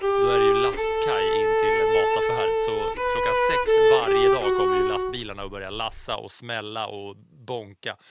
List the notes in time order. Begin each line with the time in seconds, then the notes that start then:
0.00 G4
0.76 A4
2.96 B4
3.65 A4
4.05 G4
4.42 F#4